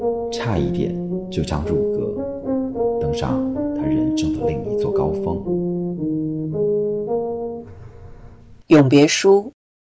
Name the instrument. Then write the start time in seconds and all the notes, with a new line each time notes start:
tuba
0.00 A#3
0.56 F3
1.09 F#3
1.63 G#3
2.16 C#4
2.45 C4
2.74 A#3
3.27 C4
3.55 D4
3.80 D#4
4.40 A#3
4.64 G#3
4.89 G3
5.45 F3
5.97 D#3
6.52 G#3
7.07 A#3